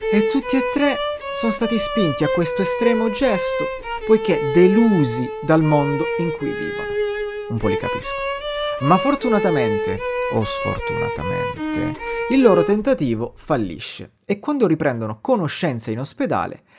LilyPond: \new Staff \with { instrumentName = "violin" } { \time 4/4 \tempo 4 = 150 a'4 b'4 d''4 cis''4 | d''4. c''8 b'2 | c''4. ais'8 a'2~ | a'2 ais'2 |
gis'2. a'8 b'8 | cis''4 d''4 cis''4 a'4~ | a'4 b'4 cis''4 ais'4 | b'4 dis'4 ais'4 gis'4 | }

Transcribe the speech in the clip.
E tutti e tre sono stati spinti a questo estremo gesto poiché delusi dal mondo in cui vivono. Un po' li capisco. Ma fortunatamente, o sfortunatamente, il loro tentativo fallisce e quando riprendono conoscenza in ospedale